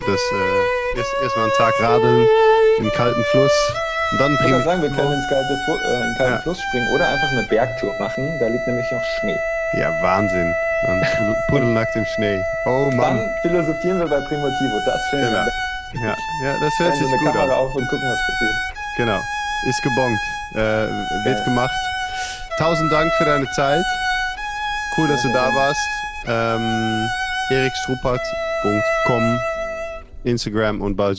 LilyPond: \new Staff \with { instrumentName = "violin" } { \time 4/4 \tempo 4 = 64 b'4 cis''4 a'4 d''4 | e''4 fis''2 g''4 | e''1~ | e''2. fis''4~ |
fis''4 a''2 fis''4 | gis''2 fis''2 | e''4 fis''4 gis''2 | fis''2 e''2 | }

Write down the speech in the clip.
das äh, erst erstmal einen Tag radeln in kalten Fluss und dann Ich würde sagen, wir können ins kalte, äh, in kalten Ja. Fluss springen oder einfach eine Bergtour machen. Da liegt nämlich noch Schnee. Ja, Wahnsinn. Dann pudel, pudelnackt im Schnee. Oh Mann. Dann philosophieren wir bei Primotivo. Das ich Genau. Ja, ja, das hört so sich eine gut Kamera an. auf und gucken, was passiert. Genau. Ist gebongt. Äh, wird Geil. gemacht. Tausend Dank für deine Zeit. Cool, dass Sehr, du da gerne. warst. Ähm, erikstruppert.com, Instagram und bald